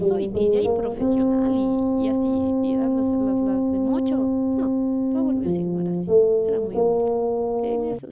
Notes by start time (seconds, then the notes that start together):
0.00 G3
0.34 G#3
0.64 A#3
0.99 C4
5.44 F3
6.07 A3
6.74 A#3